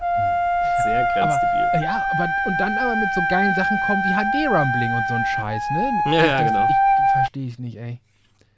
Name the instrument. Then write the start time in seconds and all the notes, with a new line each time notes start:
flute
0.00 F5
1.80 G5
5.46 G#5
6.36 G5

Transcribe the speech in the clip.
Sehr Aber, grenzdebil. ja, aber und dann aber mit so geilen Sachen kommen wie HD-Rumbling und so ein Scheiß, ne? Ja, ja, das, genau. Ich verstehe es nicht, ey.